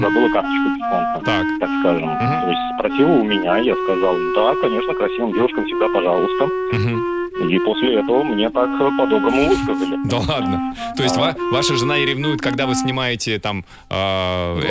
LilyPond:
\new Staff \with { instrumentName = "clarinet" } { \time 4/4 \tempo 4 = 148 dis'4 cis'4 ais4 dis'4 | cis'4 b2 cis'4 | dis'8 e'8 fis'2.~ | fis'4 f'8 dis'8 f'4 fis'4~ |
fis'4 f'4 fis'8 f'8 dis'8 cis'8 | dis'4 cis'2.~ | cis'4. c'4 ais8 c'4 | f'2 dis'8 cis'8 c'4 | }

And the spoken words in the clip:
забыла карточку дисконтную. Так. так скажем. Мгм. То есть спросила у меня, я сказал, да, конечно, красивым девушкам всегда пожалуйста. Мгм. И после этого мне так э, по-доброму высказали. Да ладно. То есть А. ва- ваша жена и ревнует, когда вы снимаете там э, Голых.